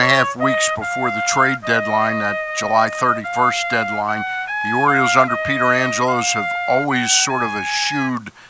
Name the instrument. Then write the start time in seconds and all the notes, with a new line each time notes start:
trumpet
0.00 C#5
0.39 D#5
0.80 F5
1.61 D#5
3.23 F5
4.07 F#5
4.47 G#5
4.87 F5
5.27 D#5
6.07 F5
6.89 F#5
7.29 G#5